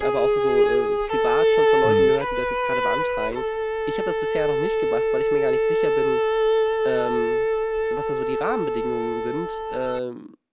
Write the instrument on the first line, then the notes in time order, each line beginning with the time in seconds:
violin
0.00 G#4
1.09 A4
2.20 B4
3.34 A4